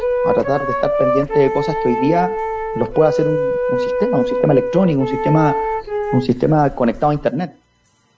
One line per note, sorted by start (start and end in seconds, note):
0.00 0.42 B4
0.43 0.83 C#5
0.83 1.24 D5
1.29 2.92 A4
2.92 4.99 B4
4.99 5.82 A4
5.86 6.28 G#4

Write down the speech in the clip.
a tratar de estar pendientes de cosas que hoy día los puede hacer un, sistema, un sistema electrónico, un sistema, un sistema conectado a Internet.